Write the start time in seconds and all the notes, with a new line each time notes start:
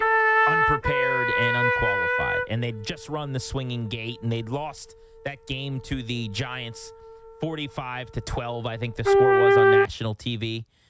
0.00 A4
0.83 B4
2.47 A4
9.05 G4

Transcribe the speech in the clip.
unprepared and unqualified. And they'd just run the swinging gate and they'd lost that game to the Giants 45 to 12, I think the score was on national TV.